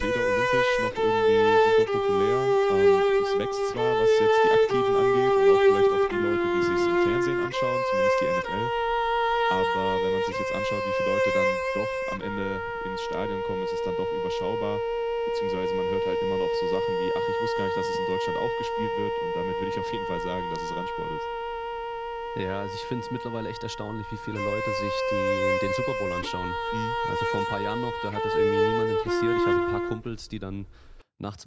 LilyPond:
\new Staff \with { instrumentName = "violin" } { \time 4/4 \tempo 4 = 64 b'4 a'4 g'2 | a'4 g'4. f'4. | c''4 ais'2 c''4~ | c''4 ais'2.~ |
ais'1~ | ais'1~ | ais'2 c''2 | ais'2 a'4 f'4 | }